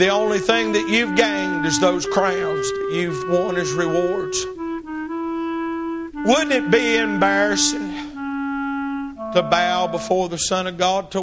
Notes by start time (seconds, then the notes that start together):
0.00 F#4
0.47 E4
1.01 D4
2.02 G4
3.05 F#4
4.54 E4
4.83 D#4
5.07 E4
6.12 D4
8.12 C#4
9.14 A3